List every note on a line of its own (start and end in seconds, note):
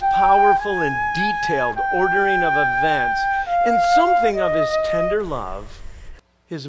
0.00 0.58 G5
0.58 1.73 G#5
1.75 3.45 G5
3.45 4.32 F5
4.32 5.19 D#5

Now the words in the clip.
powerful and detailed ordering of events, and something of his tender love, his